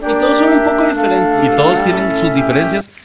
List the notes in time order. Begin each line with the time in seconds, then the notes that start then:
0.00 A#3 D4 G4 D5
0.46 E5
0.93 A3 A4 F5
1.87 A2 C#4 E5
2.35 G4